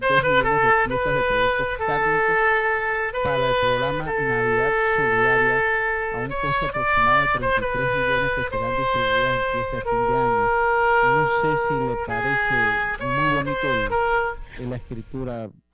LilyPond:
\new Staff \with { instrumentName = "oboe" } { \time 4/4 \tempo 4 = 134 c''8 b'8 a'4 b'2 | a'2. b'4~ | b'4 a'2.~ | a'2 cis''4 d''4~ |
d''8 c''8 b'2 c''4~ | c''2 ais'2~ | ais'2. gis'4~ | gis'4 cis''4 c''4 ais'4 | }